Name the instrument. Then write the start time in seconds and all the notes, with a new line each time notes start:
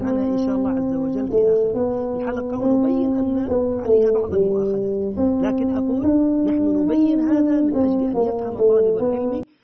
tuba
0.00 C4
1.31 A3
1.73 B3
2.59 C4
3.48 B3
3.85 A3
4.30 G3
5.16 C4
6.03 D4
6.86 D#4
7.29 D4
7.73 C4
8.14 A#3
8.57 A3
8.99 B3